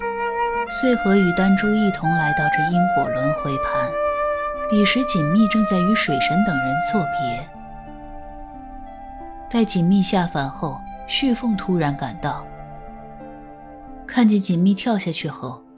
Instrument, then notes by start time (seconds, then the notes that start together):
flute
0.00 A#4
0.66 F5
2.03 G5
2.72 F5
3.04 D#5
3.36 D5
5.36 D#5
6.06 F5
7.40 G5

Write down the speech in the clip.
穗禾与丹珠一同来到这因果轮回盘，彼时锦觅正在与水神等人作别。待锦觅下凡后，旭凤突然赶到，看见锦觅跳下去后，